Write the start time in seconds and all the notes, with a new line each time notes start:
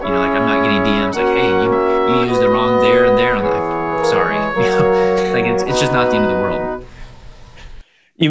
0.00 C#4 E4 G#4 C#5
1.12 A#3 C#4 F#4 F#5
1.71 E5
2.26 B3 D#5
3.37 E3 G#4 C#5
3.97 A#3
4.26 G#3
4.52 F#3 A#3 F#4
5.66 B2 D#4 B4